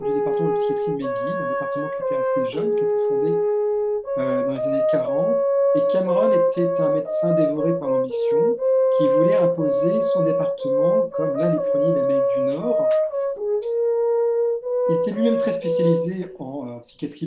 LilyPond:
\new Staff \with { instrumentName = "horn" } { \time 4/4 \tempo 4 = 119 gis'2 cis''2 | c''4 gis'2. | cis''4 dis''4 cis''2 | c''4 cis''4 dis''4 cis''8 c''8 |
ais'4 c''2 cis''4~ | cis''4 c''4 cis''8 dis''8 cis''4~ | cis''4 dis''4 cis''8 gis'8 ais'4~ | ais'4 b'4 cis''4 b'4 | }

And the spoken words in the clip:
du département de psychiatrie de McGill, un département qui était assez jeune, qui a été fondé euh, dans les années 40. Et Cameron était un médecin dévoré par l'ambition, qui voulait imposer son département comme l'un des premiers d'Amérique du Nord il était lui-même très spécialisé en euh, psychiatrie